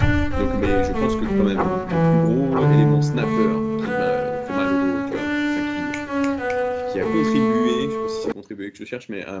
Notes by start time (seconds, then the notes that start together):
0.00 D4
0.31 C4
0.65 B3
0.93 A3
1.26 G3
1.62 F#3
1.91 E3
2.59 D3
3.21 A3
3.86 B3
4.48 C#4
5.15 D4
6.08 C#4
6.37 B3
7.04 A3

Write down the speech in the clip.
Donc, mais je pense que quand même, le plus gros élément snapper qui m'a fait mal au dos, tu vois, enfin, qui qui a contribué, je ne sais pas si c'est contribué que je cherche, mais à